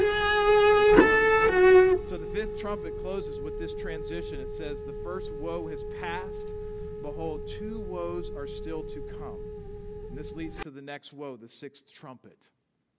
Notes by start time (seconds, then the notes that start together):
0.00 G#4
1.00 A4
1.48 F#4
1.93 G#4